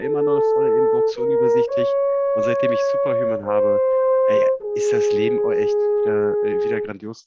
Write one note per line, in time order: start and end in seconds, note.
0.00 1.15 A4
1.16 1.68 A#4
1.68 3.41 C#5
3.44 4.59 C5
4.60 6.91 G#4